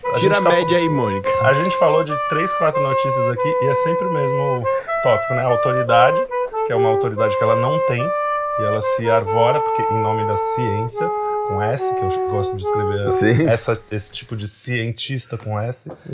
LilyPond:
\new Staff \with { instrumentName = "saxophone" } { \time 4/4 \tempo 4 = 143 b'2. c''4~ | c''4 d''4. c''4. | b'2. c''8 e''8~ | e''4 d''4 c''4 b'8 a'8 |
g'4 c''2 d''4~ | d''4 c''8 ais'8 a'2~ | a'2 gis'2 | fis'2 gis'4 fis'4 | }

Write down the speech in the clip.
a Tira a tá- média aí, Mônica. A gente falou de três, quatro notícias aqui e é sempre o mesmo tópico, né? A autoridade, que é uma autoridade que ela não tem e ela se arvora, porque em nome da ciência, com S, que eu gosto de escrever essa- esse tipo de cientista com S.